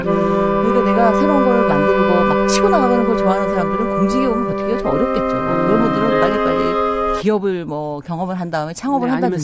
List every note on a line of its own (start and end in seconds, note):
0.00 4.81 G3
0.00 6.00 G4
0.00 4.83 B4
0.00 4.82 D5
4.81 7.21 C4
4.81 7.22 C5
4.81 7.21 D#5
6.07 7.22 G#4